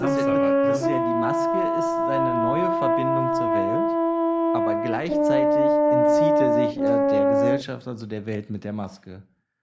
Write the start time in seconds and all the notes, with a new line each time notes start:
0.00 C#4
0.80 E4
5.08 D4
6.76 C#4